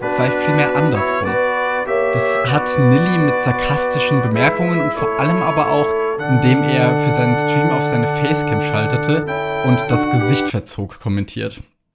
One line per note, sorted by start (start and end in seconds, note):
0.00 1.85 B3
0.00 0.93 D4
0.00 1.23 F#4
0.00 0.94 B4
0.93 1.24 E4
0.93 1.24 C#5
1.24 1.85 F#4
1.24 1.87 B4
1.24 1.86 D5
1.85 2.45 A#3
1.85 2.46 G4
1.85 2.47 C#5
1.85 2.48 E5
2.45 4.30 B3
2.45 4.32 F#4
2.45 4.94 B4
2.45 4.34 D5
4.31 4.93 G#3
4.31 6.17 E4
4.31 4.95 E5
4.95 6.17 A3
4.95 10.20 A4
4.95 6.19 C#5
6.17 9.26 D3
6.17 9.26 D4
6.17 9.27 F#5
9.26 9.88 C#4
9.26 9.88 E4
9.26 9.89 G5
9.89 10.50 D4
9.89 10.19 F#4
9.89 10.50 F#5
10.19 10.49 G4
10.19 10.50 B4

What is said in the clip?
sei vielmehr andersrum. Das hat Nilly mit sarkastischen Bemerkungen und vor allem aber auch, indem er für seinen Stream auf seine Facecam schaltete und das Gesicht verzog, kommentiert.